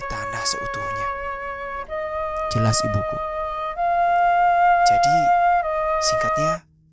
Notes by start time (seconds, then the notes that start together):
0.00 C#5
1.87 D#5
3.75 F5
5.62 D#5